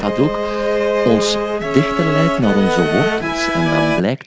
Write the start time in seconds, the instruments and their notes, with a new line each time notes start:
0.00 cello G#3, viola G#4, violin C5 D#5
1.60 cello C#4, violin C#5 E5
2.40 cello B3, viola A4, violin D#5 F#5
2.83 cello A3
3.20 cello E4, viola B4, violin E5 G#5
3.64 violin D5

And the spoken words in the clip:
dat ook ons dichter leidt naar onze wortels. En dan blijkt